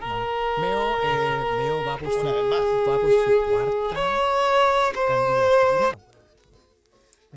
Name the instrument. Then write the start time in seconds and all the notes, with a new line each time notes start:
violin
0.00 A#4
2.04 G#4
3.94 C#5
4.95 C5